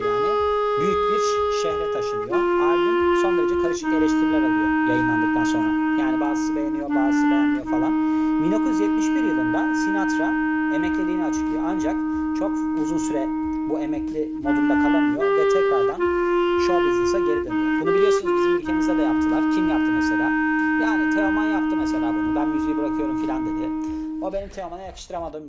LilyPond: \new Staff \with { instrumentName = "clarinet" } { \time 4/4 \tempo 4 = 79 gis'2. f'4~ | f'4 dis'2.~ | dis'4 d'4 dis'2~ | dis'1~ |
dis'2. d'4 | g'4 f'2 dis'8 g'8 | f'8 dis'2.~ dis'8~ | dis'1 | }